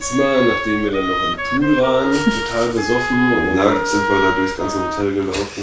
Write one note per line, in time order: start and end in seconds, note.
0.00 0.91 C#5
0.93 1.37 D#5
1.37 1.59 C#5
1.61 1.82 C5
1.82 2.74 A#4
2.76 3.68 G#4
3.68 4.58 A#4
4.58 5.03 D#4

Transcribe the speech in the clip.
Zimmer, nachdem wir dann noch im Pool waren, total besoffen. Und nackt sind wir da durchs ganze Hotel gelaufen.